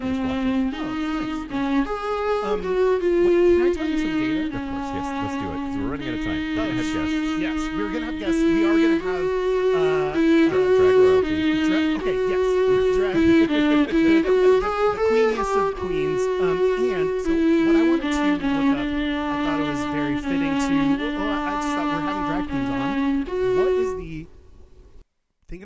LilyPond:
\new Staff \with { instrumentName = "viola" } { \time 4/4 \tempo 4 = 80 c'4 dis'4 cis'8 gis'4 fis'8 | f'4 dis'4 cis'2 | dis'2. e'4 | fis'4. e'8 fis'4 dis'4 |
fis'4. e'8 d'8 e'8 fis'8 gis'8 | a'8 g'8 fis'2 e'4 | d'8 cis'8 d'2 cis'4 | d'2 cis'4 fis'4 | }